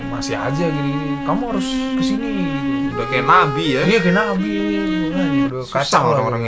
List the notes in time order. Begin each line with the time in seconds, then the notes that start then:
0.00 C#4
1.48 C4
2.19 C#4
2.91 G#4
3.64 A#4
4.38 D#4
5.11 C#4